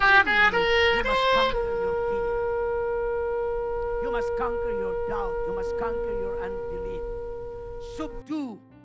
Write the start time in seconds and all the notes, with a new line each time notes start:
0.00 G4
0.26 G#4
0.52 A#4
1.04 C5
1.53 A#4